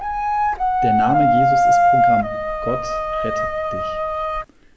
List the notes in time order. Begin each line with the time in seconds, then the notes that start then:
0.00 G#5
0.58 F#5
1.13 F5
2.22 D#5